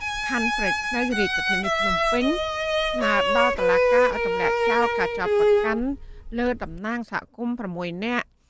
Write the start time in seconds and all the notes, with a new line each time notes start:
0.00 G#5
1.11 F#5
1.63 E5
2.21 D#5
3.01 C#5
3.57 B4
4.12 A#4
5.23 G#4